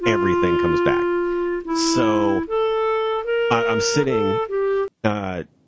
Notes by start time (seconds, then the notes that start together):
0.00 F4
1.64 E4
2.47 A4
3.24 A#4
4.07 A4
4.48 G4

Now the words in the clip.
everything comes back. So I, I'm sitting uh,